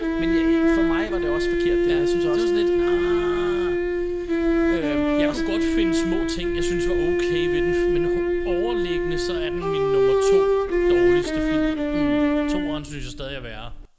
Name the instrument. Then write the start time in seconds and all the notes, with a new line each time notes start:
viola
0.00 E4
1.08 F4
4.28 E4
4.81 D4
5.35 E4
6.40 F4
9.61 G4
10.69 F4
11.25 D#4
11.76 D4